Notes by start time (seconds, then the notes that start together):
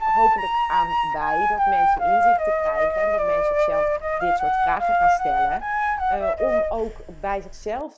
0.00 A5
0.37 A#5
1.18 G#5
1.58 G5
1.99 F5
2.38 D#5
3.18 D5
4.00 D#5
4.20 F5
4.37 F#5
4.78 F5
5.17 F#5
5.60 G#5
5.98 F#5
6.19 E5
6.37 D#5